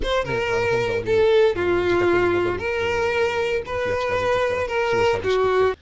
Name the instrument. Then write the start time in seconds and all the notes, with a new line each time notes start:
violin
0.02 C5
0.24 A#4
1.06 A4
1.55 F4
2.58 A#4
3.66 B4
4.67 A#4
5.23 F#4